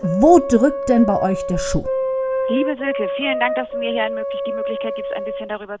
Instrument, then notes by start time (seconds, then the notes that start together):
horn
0.00 C#5
1.83 C5
2.77 C#5
3.21 D#5
3.69 C#5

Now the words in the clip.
wo drückt denn bei euch der Schuh? Liebe Silke, vielen Dank, dass du mir hier die Möglichkeit gibst, ein bisschen darüber